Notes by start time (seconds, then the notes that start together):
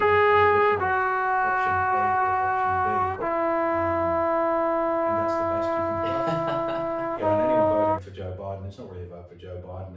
0.00 G#4
0.79 F#4
3.21 E4
7.21 D#4